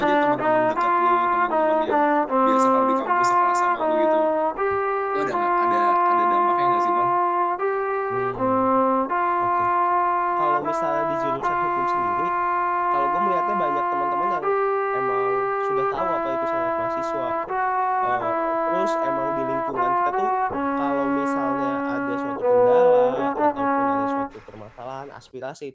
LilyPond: \new Staff \with { instrumentName = "trombone" } { \time 4/4 \tempo 4 = 79 d'8 dis'8 f'4 dis'8 d'8 c'4 | f'4 dis'4 g'4 f'4~ | f'2 g'4 c'4 | f'2 e'4 f'4~ |
f'2. g'4~ | g'4 e'2 fis'4 | e'2 f'8 fis'8 cis'4~ | cis'4. b4 cis'16 d'16 cis'4 | }